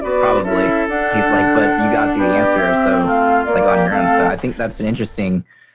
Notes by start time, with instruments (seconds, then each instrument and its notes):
0.00 bassoon B3, clarinet F#4, oboe B4, flute D5
0.43 bassoon C#4, clarinet E4, oboe A4, flute E5
0.88 bassoon D4, clarinet D4, flute F#5
1.31 bassoon D3
1.77 bassoon D4
2.16 bassoon B3, oboe G4, flute D5
2.57 bassoon C4, clarinet C4, flute E5
3.02 bassoon A3, oboe F4, flute F5
3.45 bassoon A#3, clarinet A#3, flute D5
3.67 oboe G4
3.89 bassoon A3, clarinet C4, oboe A4, flute F5